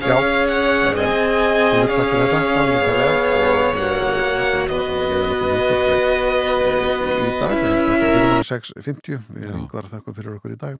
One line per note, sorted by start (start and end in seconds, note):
0.00 0.94 C#4
0.00 3.76 G#4
0.00 0.95 C#5
0.00 0.47 F5
0.48 0.95 F#5
0.95 1.89 C4
0.95 1.88 D#5
0.95 1.87 G#5
1.87 2.80 C#4
1.87 4.69 C#5
1.87 3.74 F5
2.80 3.74 B3
3.74 4.67 A#3
3.74 7.50 F#4
3.74 4.67 F#5
4.67 7.49 B3
4.67 7.98 B4
4.67 7.49 D#5
7.49 8.42 C#4
7.49 8.42 E4
7.49 8.42 E5
7.99 8.42 A#4